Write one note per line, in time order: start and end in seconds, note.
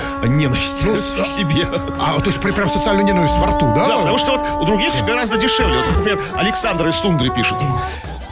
0.00 2.63 C#4
2.63 5.27 D4
5.28 5.93 A4
5.93 6.26 G4
6.31 6.62 F#4
6.62 7.26 E4
7.26 7.92 F#4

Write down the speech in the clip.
ненависть Ну, к себе. А, то есть прям социальную ненависть во рту, да? Да, потому что вот у других гораздо дешевле. Вот, например, Александр из Тундры пишет.